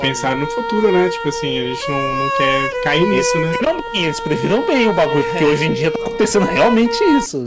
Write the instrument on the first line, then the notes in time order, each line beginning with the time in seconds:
violin
0.00 A#4
1.81 C#5
2.72 B4
3.64 A#4
6.33 B4
6.84 A#4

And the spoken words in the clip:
pensar no futuro, né? Tipo assim, a gente não, não quer cair nisso, né? Bem, eles previram bem o bagulho, porque hoje em dia tá acontecendo realmente isso.